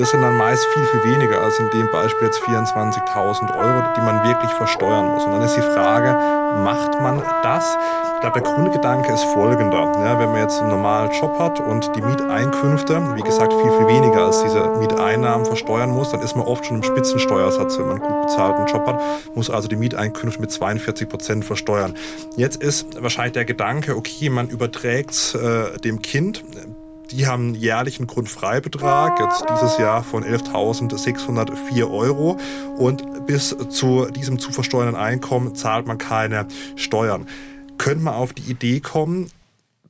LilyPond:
\new Staff \with { instrumentName = "trombone" } { \time 4/4 \tempo 4 = 50 a'2 fis'4 e'4 | d'2 e'4 d'4~ | d'2 cis'4 a4~ | a4 d'4 c'4 d'4 |
dis'1~ | dis'1 | f'8 dis'8 cis'2.~ | cis'1 | }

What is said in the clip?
das sind dann meist viel, viel weniger als in dem Beispiel jetzt 24.000 Euro, die man wirklich versteuern muss. Und dann ist die Frage, macht man das? Ich glaube, der Grundgedanke ist folgender. Ja, wenn man jetzt einen normalen Job hat und die Mieteinkünfte, wie gesagt, viel, viel weniger als diese Mieteinnahmen versteuern muss, dann ist man oft schon im Spitzensteuersatz, wenn man einen gut bezahlten Job hat, muss also die Mieteinkünfte mit 42 Prozent versteuern. Jetzt ist wahrscheinlich der Gedanke, okay, man überträgt äh, dem Kind die haben jährlichen Grundfreibetrag, jetzt dieses Jahr von 11.604 Euro. Und bis zu diesem zu versteuernden Einkommen zahlt man keine Steuern. Könnte man auf die Idee kommen,